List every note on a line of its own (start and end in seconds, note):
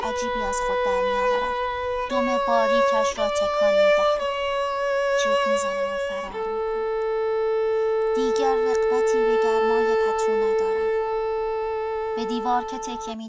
0.00 2.09 B4
2.09 3.14 C#5
3.17 4.19 D5
4.19 6.29 C#5
6.32 13.14 A4